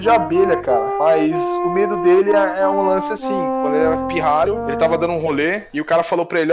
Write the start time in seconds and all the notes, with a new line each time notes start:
0.00 D#4
0.30 F4
0.63 G4
1.26 F4
2.23 D#4
2.56 D4
3.17 C4
4.47 A#3